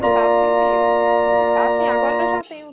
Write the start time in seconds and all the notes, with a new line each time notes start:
0.00 A#3 F4 D5 A#5